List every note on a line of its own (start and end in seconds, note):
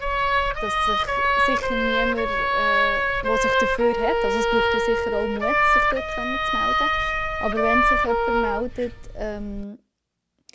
0.00 0.54 C#5
0.55 1.06 D#5
1.06 1.60 C#5
1.61 2.15 C5
2.16 3.24 C#5
3.24 3.78 C5
3.79 5.40 A#4
5.40 5.94 D5
5.95 7.56 D#5
7.56 8.07 D5
8.07 8.61 A#4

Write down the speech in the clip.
dass sich sicher niemand, äh, der sich dafür hat, also es braucht ja sicher auch Mut, sich dort zu melden, aber wenn sich jemand meldet, ähm,